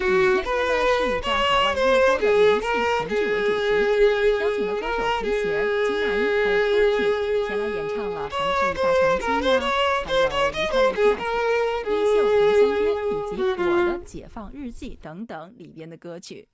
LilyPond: \new Staff \with { instrumentName = "violin" } { \time 4/4 \tempo 4 = 137 fis'4 b'4.~ b'16 cis''4~ cis''16 | c''4 gis'4 ais'4 gis'4~ | gis'2. ais'4 | gis'1~ |
gis'2. cis''4 | c''4 ais'8 c''8 cis''4 c''8 cis''8 | dis''8 c''8 gis'8 ais'4. gis'4~ | gis'2~ gis'8 fis'8 f'4 | }